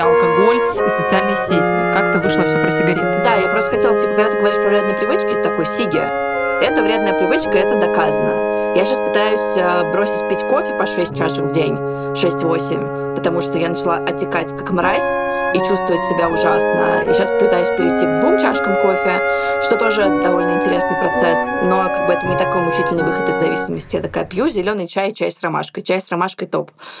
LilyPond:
<<
  \new Staff \with { instrumentName = "trumpet" } { \time 4/4 \tempo 4 = 81 cis''4 dis''4 f''4 fis''4 | f''4 dis''2. | f''4 g''4 gis''2~ | gis''2. f''4~ |
f''1 | gis''4 ais''4 gis''4 fis''4~ | fis''4 f''2 fis''8 gis''8 | a''4 gis''2 fis''4 | }
  \new Staff \with { instrumentName = "horn" } { \time 4/4 ais'4 c''4 d''4 dis''4 | cis''4 c''2. | cis''8 c''8 ais'4 c''2~ | c''2. gis'4~ |
gis'1 | cis''2 c''4 cis''4 | dis''4 cis''2 b'4 | cis''8 d''8 b'8 d''8 cis''8 b'8 ais'4 | }
  \new Staff \with { instrumentName = "trombone" } { \time 4/4 f'4 fis'4 gis'4 ais'4 | gis'1~ | gis'4 dis'2.~ | dis'2. cis'4~ |
cis'1 | f'4 fis'8 f'8 dis'4 ais'4 | gis'2. fis'4~ | fis'2 f'4 cis'4 | }
  \new Staff \with { instrumentName = "tuba" } { \time 4/4 ais4 gis8 fis8 f4 dis4 | f8 fis8 gis2. | cis'4 dis'4 gis2~ | gis2. cis4~ |
cis1 | cis'4 fis4 gis4 ais4 | c'4 cis'2 d'4 | cis'8 b8 cis'4 cis4 fis4 | }
>>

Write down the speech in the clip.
алкоголь и социальные сети. Как-то вышло все про сигареты. Да, я просто хотела, типа, когда ты говоришь про вредные привычки, такой сиги, это вредная привычка, это доказано. Я сейчас пытаюсь э, бросить пить кофе по 6 чашек в день, 6-8, потому что я начала отекать как мразь и чувствовать себя ужасно. И сейчас пытаюсь перейти к двум чашкам кофе, что тоже довольно интересный процесс, но как бы это не такой мучительный выход из зависимости. Я такая пью зеленый чай, чай с ромашкой, чай с ромашкой топ.